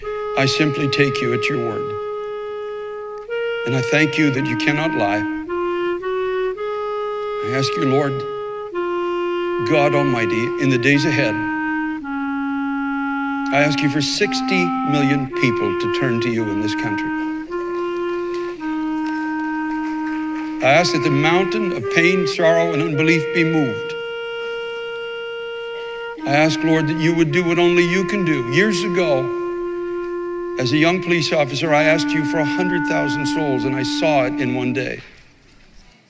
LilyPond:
\new Staff \with { instrumentName = "clarinet" } { \time 4/4 \tempo 4 = 55 gis'2. ais'4 | dis'4 f'8 fis'8 gis'2 | f'2 dis'4 cis'4~ | cis'4 c'4 f'4 dis'4 |
f'4 dis'2 f'4 | g'8 gis'8 ais'2. | dis'4 f'2.~ | f'4 d'2. | }